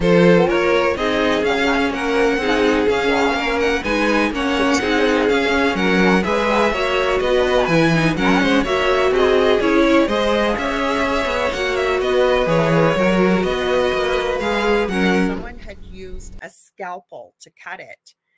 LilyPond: <<
  \new Staff \with { instrumentName = "violin" } { \time 4/4 \tempo 4 = 125 c''4 cis''4 dis''4 f''4 | fis''2 f''4. fis''8 | gis''4 fis''2 f''4 | fis''4 e''2 dis''4 |
gis''4 fis''4 e''4 dis''4 | cis''4 dis''4 e''2 | fis''8 e''8 dis''4 cis''2 | dis''2 f''4 fis''4 | }
  \new Staff \with { instrumentName = "violin" } { \time 4/4 a'4 ais'4 gis'2 | ais'4 gis'2 ais'4 | b'4 cis''4 gis'2 | ais'4 b'4 cis''4 b'4~ |
b'4 ais'8 c''8 cis''4 gis'4~ | gis'8 cis''8 c''4 cis''2~ | cis''4 b'2 ais'4 | b'2. ais'4 | }
  \new Staff \with { instrumentName = "viola" } { \time 4/4 f'2 dis'4 cis'4~ | cis'4 dis'4 cis'2 | dis'4 cis'4 dis'4 cis'4~ | cis'4 gis'4 fis'2 |
e'8 dis'8 cis'4 fis'2 | e'4 gis'2. | fis'2 gis'4 fis'4~ | fis'2 gis'4 cis'4 | }
  \new Staff \with { instrumentName = "cello" } { \time 4/4 f4 ais4 c'4 cis'4 | ais4 c'4 cis'4 ais4 | gis4 ais4 c'4 cis'4 | fis4 gis4 ais4 b4 |
e4 fis8 gis8 ais4 c'4 | cis'4 gis4 cis'4. b8 | ais4 b4 e4 fis4 | b4 ais4 gis4 fis4 | }
>>